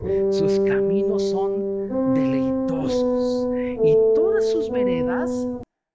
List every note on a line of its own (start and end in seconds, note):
0.03 1.89 G3
1.89 2.83 C4
2.83 3.76 B3
3.76 4.69 A3
4.69 5.62 B3